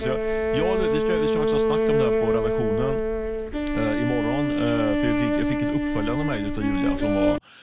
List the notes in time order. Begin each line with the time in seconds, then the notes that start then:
0.00 A3
3.52 D4
6.60 C#4
7.00 D4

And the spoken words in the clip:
Så jag, jag, vi, ska, vi ska faktiskt ha snack om det här på redaktionen Uh, imorgon. Uh, för jag fick, jag fick ett uppföljande mejl av Julia som var,